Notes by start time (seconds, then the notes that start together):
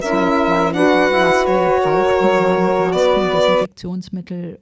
0.00 C#4 E4 A#4 E5
0.73 D4 F#4 B4 F#5
1.12 E4
1.46 F#4 C#5
1.81 A#4
2.20 F#3
2.92 B3 B4 D5